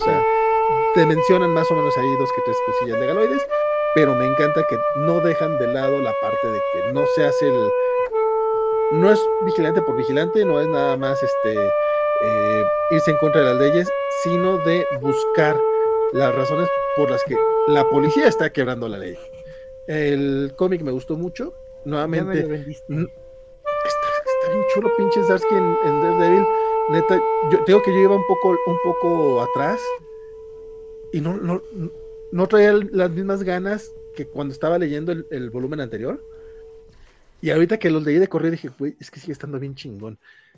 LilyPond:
\new Staff \with { instrumentName = "saxophone" } { \time 4/4 \tempo 4 = 52 a'4 b'4. cis''8 d''4~ | d''4 cis''4 b'4 a'4~ | a'4 b'8 cis''8 d''2 | cis''4 a'4 cis''4 a'4 |
c''1~ | c''8 d''8 c''8 ais'8 a'2 | b'2 a'2~ | a'1 | }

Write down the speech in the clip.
O sea, te mencionan más o menos ahí dos que tres cosillas legaloides, pero me encanta que no dejan de lado la parte de que no se hace el. No es vigilante por vigilante, no es nada más este eh, irse en contra de las leyes, sino de buscar las razones por las que la policía está quebrando la ley. El cómic me gustó mucho. Nuevamente, Está, bien chulo, pinche Zarsky en, en, Daredevil. Neta, yo tengo que yo iba un poco, un poco atrás y no, no, no traía las mismas ganas que cuando estaba leyendo el, volumen anterior. Y ahorita que los leí de correr dije, güey, es que sigue estando bien chingón.